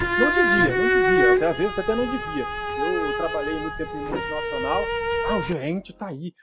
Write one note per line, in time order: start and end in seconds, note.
0.00 0.68 F4
0.69 1.36 F#4
1.36 4.12 G#4
4.15 5.53 A#4